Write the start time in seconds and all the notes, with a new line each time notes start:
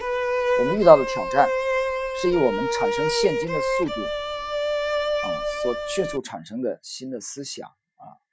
0.00 B4
0.80 C5
2.31 A#4
3.47 C5
3.87 D5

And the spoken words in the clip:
我们遇到的挑战是以我们产生现金的速度啊所迅速产生的新的思想啊。